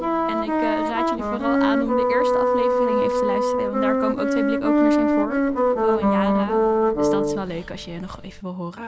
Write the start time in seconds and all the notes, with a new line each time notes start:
0.00 E4
0.46 D#4
0.94 E4
1.18 G#3
1.38 C#4
1.87 B3
3.71 C4
4.15 C#4
4.62 D4
5.28 C#4
5.54 B3
5.74 A3
6.00 G3
6.47 A3
6.93 D3